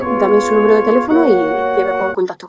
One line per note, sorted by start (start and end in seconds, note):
0.00 1.09 B3
0.00 1.09 F4
0.00 1.09 G#4
0.00 1.07 C#5
1.09 2.15 A#3
1.09 2.15 F#4
1.09 2.15 C#5
1.09 2.15 F#5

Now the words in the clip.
dame su número de teléfono y yo me pongo en contacto